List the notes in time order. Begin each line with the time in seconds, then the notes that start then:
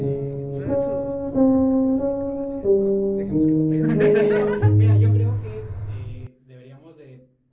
0.00 C#3
0.67 C#4
1.34 C4
1.98 C#4
2.63 G3
3.31 D#3
3.94 G#3
4.61 G#2